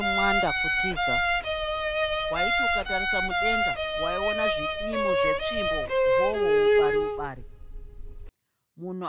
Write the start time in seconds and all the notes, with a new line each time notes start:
0.00 F5
0.45 F#5
0.95 F5
1.43 D#5
2.34 F5
2.85 F#5
3.29 F5
3.75 D#5
4.93 C#5
5.39 D#5
5.88 C5
6.33 G#4